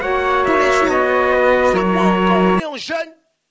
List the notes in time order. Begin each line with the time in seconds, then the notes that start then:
0.00 A#3 F#4 C#5 F#5
0.45 E5
0.87 B3 D#5
1.33 B4
1.72 F#3 A#4 C#5